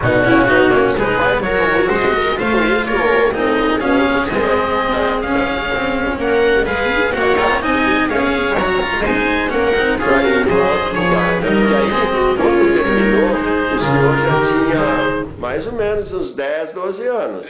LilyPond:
<<
  \new Staff \with { instrumentName = "oboe" } { \time 4/4 \tempo 4 = 126 fis'2 b'4 cis''4 | dis''4 f''4 cis''4 dis''4 | f''4 dis''2 f''4~ | f''4 fis''4 f''4 fis''8 ais''8 |
gis''4 f''4 ais''4 gis''4 | fis''4 f''4 dis''4 cis''4 | dis''2 cis''2 | c''4 ais'2 c''4 | }
  \new Staff \with { instrumentName = "viola" } { \time 4/4 dis'8 e'8 fis'4 gis'4 ais'4 | c''8 ais'8 c''4 ais'4 gis'4~ | gis'1~ | gis'4 ais'4 b'4 cis''4 |
dis''4 cis''2 c''4 | ais'4 gis'8 ais'8 c''4 cis''8 b'8 | ais'4 gis'8 fis'8 f'4 ais'4 | gis'2 g'4 gis'4 | }
  \new Staff \with { instrumentName = "cello" } { \time 4/4 b8 cis'8 dis'8 cis'8 dis'8 b8 fis'4~ | fis'4 f'2 dis'4 | cis'4 c'2 cis'4~ | cis'2 gis'4 fis'8 f'8 |
dis'4 gis'4 fis'8 f'8 dis'4 | cis'8 dis'8 f'8 fis'8 gis'2 | dis'8 cis'8 c'4 cis'4 dis'4~ | dis'4 f'4 dis'2 | }
  \new Staff \with { instrumentName = "double bass" } { \time 4/4 b,4 b8 ais8 gis4 fis4 | gis4 a4 ais4 c'4 | cis'4 gis2 cis'4 | c'4 ais4 gis4 ais4 |
c'4 cis'4 fis4 gis4 | ais8 c'8 cis'4 fis4 f4 | g4 gis4 ais8 gis8 g4 | gis4 cis4 dis4 gis4 | }
>>